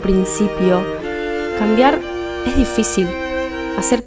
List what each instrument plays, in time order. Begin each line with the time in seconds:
0.00 cello D#3, viola G4, violin A#4 D#5
0.99 cello D4, viola F4, violin A4 F5
1.51 cello C4
2.00 cello A#3, violin D5 G5
3.01 cello C4, viola E4, violin C5
3.50 violin A#4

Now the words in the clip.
principio, cambiar es difícil. Hacer